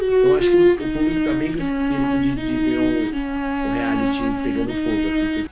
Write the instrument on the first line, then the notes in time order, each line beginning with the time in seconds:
viola
0.00 F#4
0.38 F4
0.78 D#4
1.58 C#4
2.36 D#4
3.12 C#4
4.68 D#4